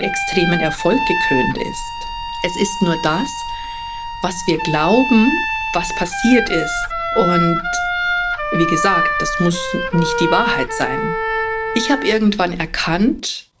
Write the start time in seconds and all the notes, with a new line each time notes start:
0.00 G5
0.77 A5
1.56 A#5
4.58 A5
6.11 G5
6.49 F5
6.89 E5
7.63 F5
8.37 D5
9.52 C5
9.91 A#4
10.67 A4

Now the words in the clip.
extremen Erfolg gekrönt ist. Es ist nur das, was wir glauben, was passiert ist. Und wie gesagt, das muss nicht die Wahrheit sein. Ich habe irgendwann erkannt,